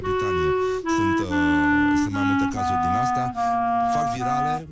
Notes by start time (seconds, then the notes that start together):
0.01 F#4
0.82 E4
1.28 D4
2.10 C#4
2.52 B3
3.33 A#3
4.17 B3